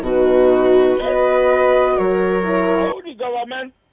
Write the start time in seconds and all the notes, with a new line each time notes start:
0.00 B2 D#4 F#4
0.07 B4
0.99 B3 F#4 B4 D#5
1.97 F#3 A#4 C#5
2.43 E4